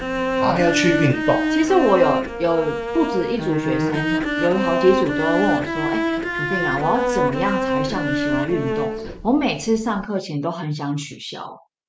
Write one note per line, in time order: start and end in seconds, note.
0.00 0.57 C4
0.57 1.11 D4
1.11 1.67 D#4
1.67 2.24 C4
2.25 3.38 A#3
3.39 3.94 D#3
3.94 4.22 D#4
4.23 4.51 D4
4.51 5.06 C4
5.06 5.63 D4
5.65 6.21 E4
6.23 6.80 F4
6.80 7.33 B3
7.33 7.89 C4
7.93 8.48 D4
8.48 9.04 A3